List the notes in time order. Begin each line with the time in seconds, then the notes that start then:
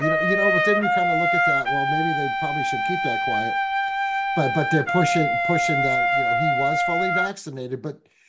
0.00 D#5
0.82 F5
1.64 G5
4.86 F5